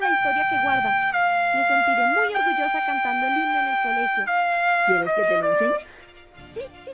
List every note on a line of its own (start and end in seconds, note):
0.00 1.13 G5
1.13 2.30 F5
2.33 4.26 G5
4.26 5.04 F5
5.05 5.42 D#5
5.42 5.81 D5